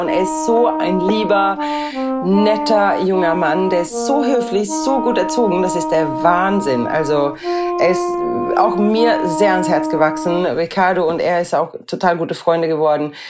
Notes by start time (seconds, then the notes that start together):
0.00 D#4
1.53 D4
1.91 C4
2.28 D4
3.09 D#4
3.86 A#3
4.64 D#4
7.38 F4
8.92 D#4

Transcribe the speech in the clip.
Und er ist so ein lieber, netter junger Mann, der ist so höflich, so gut erzogen, das ist der Wahnsinn. Also er ist auch mir sehr ans Herz gewachsen. Ricardo und er ist auch total gute Freunde geworden.